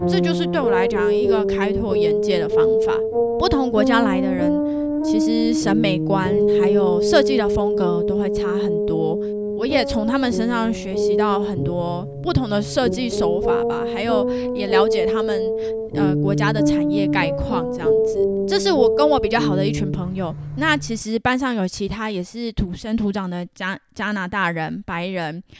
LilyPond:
\new Staff \with { instrumentName = "tuba" } { \time 4/4 \tempo 4 = 96 f4 ais8 gis8 g4 gis4 | a4 ais4 c'4 d'4 | dis'4 dis4 gis2~ | gis2.~ gis8 cis'8~ |
cis'8 fis4 gis4 cis4.~ | cis8 fis8 gis8 ais4 b4 a8~ | a4. d4 d'4 cis'8 | b8 a8 g4 a4 d4 | }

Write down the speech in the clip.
这就是对我来讲一个开拓眼界的方法。不同国家来的人，其实审美观还有设计的风格都会差很多。我也从他们身上学习到很多不同的设计手法吧，还有也了解他们呃国家的产业概况这样子。这是我跟我比较好的一群朋友。那其实班上有其他也是土生土长的加加拿大人、白人，